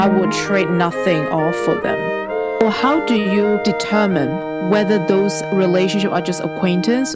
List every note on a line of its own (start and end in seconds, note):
0.00 0.45 D#3
0.00 0.22 D#4
0.00 0.23 G4
0.00 0.90 A#4
0.22 0.44 F4
0.22 0.48 G#4
0.44 0.66 D#4
0.44 0.90 G4
0.44 0.91 A#4
0.66 0.89 C#4
0.89 1.34 C4
0.89 1.38 G#4
0.89 1.36 C5
0.89 1.35 D#5
1.36 1.57 A#3
1.36 1.80 F4
1.36 1.81 A#4
1.36 1.82 D5
1.57 1.80 G#3
1.80 2.28 G3
1.80 2.72 D#4
1.80 2.26 A#4
1.80 2.27 D#5
2.26 2.74 A3
2.26 2.71 C5
2.26 3.17 F5
2.71 2.93 A#3
2.71 3.20 D4
2.71 7.14 A#4
2.93 3.16 G#3
3.17 3.41 G3
3.17 3.88 D#4
3.17 3.40 D#5
3.41 3.62 G#3
3.41 4.10 F5
3.62 4.08 A#3
3.88 4.08 D4
4.08 6.71 D#3
4.08 7.15 D#4
4.08 7.15 G5
6.71 7.15 D#4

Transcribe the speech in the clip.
I would trade nothing off for them. Well, how do you determine whether those relationships are just acquaintance